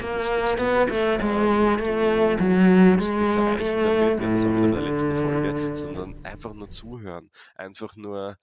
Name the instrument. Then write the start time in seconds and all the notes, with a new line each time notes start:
cello
0.00 A#3
0.58 B3
0.89 A3
1.20 G#3
1.78 A3
2.39 F#3
2.98 G#3
3.58 A3
4.18 A2
4.74 D3